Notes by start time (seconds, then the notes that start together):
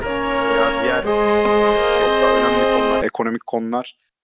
0.00 A#3 C#4 A#4 C#5
1.02 G#3 G#4 C5 D#5
1.75 A#3
2.03 C4